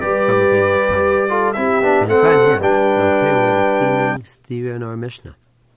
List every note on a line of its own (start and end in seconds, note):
0.00 1.56 G3
0.00 1.29 G4
0.00 1.30 B4
0.00 1.52 D5
1.29 1.55 F4
1.29 1.56 A4
1.52 1.81 C4
1.52 1.81 E4
1.52 2.07 G4
1.52 2.05 E5
1.81 2.06 B3
1.81 2.08 D4
2.06 2.59 A3
2.06 2.60 C4
2.06 2.57 A4
2.06 2.60 F#5
2.57 4.16 G3
2.57 4.17 D4
2.57 4.14 B4
2.57 4.17 G5